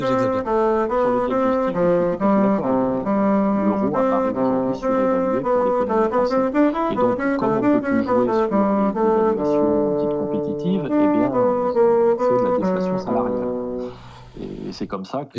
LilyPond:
\new Staff \with { instrumentName = "bassoon" } { \time 4/4 \tempo 4 = 138 c'4 a4 b4 c'4 | f4 g4 c4 g4~ | g4 c'4 c4 c'4~ | c'8 b4 a8 b8 c'8 d'8 e'8 |
b8 cis'8 a8 d'8 cis'8 b8 a8 g8~ | g8 a4 d2~ d8~ | d4 d'4 b4 ais4 | b4 fis4 b,2 | }